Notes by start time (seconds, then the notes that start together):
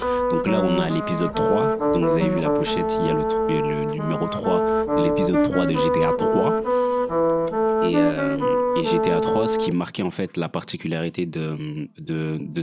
0.00 B3
0.45 F#3
0.87 G#3
1.33 A3
1.79 D3
2.00 E3
2.18 F#3
2.43 D3
2.64 A3
3.96 G#3
4.42 A3
4.85 D3
5.32 D4
5.50 C#4
5.73 B3
6.17 A3
6.63 B3
7.08 E3
7.50 A3
7.91 D4
8.16 C#4
8.38 B3
8.83 A3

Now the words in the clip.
Donc là, on a l'épisode 3. Donc vous avez vu la pochette, il y a le, le numéro 3 de l'épisode 3 de GTA 3 et, euh, et GTA 3, ce qui marquait en fait la particularité de, de, de